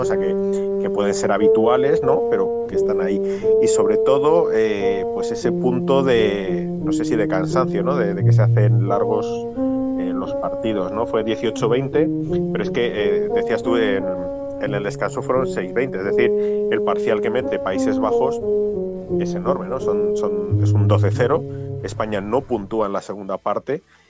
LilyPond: \new Staff \with { instrumentName = "tuba" } { \time 4/4 \tempo 4 = 88 g2 a4 ais4 | g4 a2 ais4 | f4 fis8 f8 dis4 f4 | ais,4 ais4 c'4 cis'4~ |
cis'4 cis8 dis8 f8 fis8 gis8 ais8 | c'8 cis'4 cis4 fis4 gis8~ | gis4. cis'8 c'8 ais8 gis8 fis8 | f8 fis8 gis4 gis,4 cis4 | }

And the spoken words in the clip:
O sea que que pueden ser habituales, ¿no? Pero que están ahí. Y sobre todo, eh, pues ese punto de, no sé si de cansancio, ¿no? De, que se hacen largos eh, los partidos, ¿no? Fue 18-20, pero es que, eh, decías tú, en, el descanso fueron 6-20, es decir, el parcial que mete Países Bajos es enorme, ¿no? Son, son, es un 12-0, España no puntúa en la segunda parte